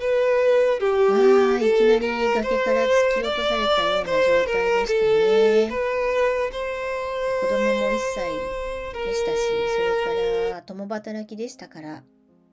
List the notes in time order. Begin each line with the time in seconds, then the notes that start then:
0.00 B4
0.80 G4
1.60 A4
2.01 A#4
2.42 C5
3.22 D5
4.06 C5
4.46 A#4
4.87 A4
5.69 B4
6.51 C5
8.93 A#4